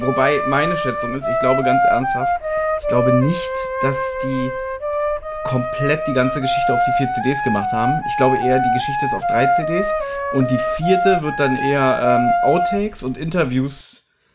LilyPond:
\new Staff \with { instrumentName = "flute" } { \time 4/4 \tempo 4 = 150 d''2. e''4 | f''4 g''8 f''8 dis''4 d''4 | c''1 | d''4 dis''2. |
f''4. fis''8 gis''4 fis''4 | gis''4 fis''4 gis''4 f''4 | dis''4 cis''4 dis''4 f''4 | gis''2 f''2 | }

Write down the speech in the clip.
Wobei meine Schätzung ist, ich glaube ganz ernsthaft, ich glaube nicht, dass die komplett die ganze Geschichte auf die vier CDs gemacht haben. Ich glaube eher, die Geschichte ist auf drei CDs und die vierte wird dann eher ähm, Outtakes und Interviews